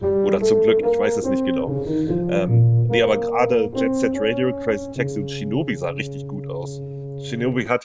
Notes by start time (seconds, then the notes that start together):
0.01 G3
0.40 A3
0.83 A#3
1.24 C4
1.67 C#3
1.85 D#3
2.09 F3
2.47 A#2
2.89 A#3
3.74 C4
4.13 C#4
4.96 C#3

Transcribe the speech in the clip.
Oder zum Glück, ich weiß es nicht genau. Ähm, nee, aber gerade Jet Set Radio, Crazy Taxi und Shinobi sah richtig gut aus. Shinobi hat